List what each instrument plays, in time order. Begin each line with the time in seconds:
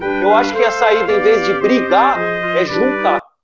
0.00 tuba G3, clarinet D4, trumpet B4 G5
0.29 trumpet F5
0.51 tuba A3, clarinet A4, trumpet C5
1.07 tuba B3, clarinet G4, trumpet D5
1.60 tuba C4, trumpet C5 D#5
1.89 trumpet D5
2.14 tuba F3, clarinet G#4, trumpet D#5
2.40 clarinet F4
2.67 tuba G3, clarinet D4, trumpet B4 D5
2.96 clarinet D#4
3.06 clarinet F4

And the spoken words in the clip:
Eu acho que a saída, em vez de brigar, é juntar.